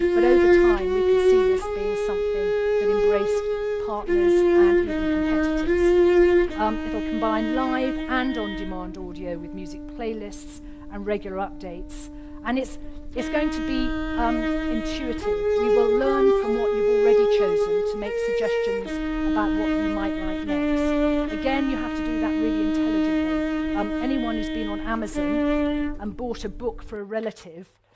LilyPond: \new Staff \with { instrumentName = "viola" } { \time 4/4 \tempo 4 = 74 f'4 fis'4 gis'2~ | gis'4 f'4 dis'4 f'4 | dis'2. d'4~ | d'1~ |
d'16 dis'2~ dis'8 gis'4 g'16~ | g'16 gis'2 ais'4 dis'8.~ | dis'4~ dis'16 d'4 dis'4.~ dis'16~ | dis'2. d'4 | }